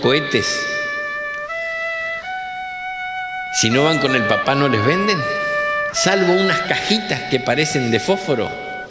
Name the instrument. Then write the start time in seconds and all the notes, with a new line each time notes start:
trumpet
0.03 D5
1.48 E5
2.23 F#5
3.71 E5
4.07 D5
4.44 C#5
5.17 D5
5.95 E5
6.64 F#5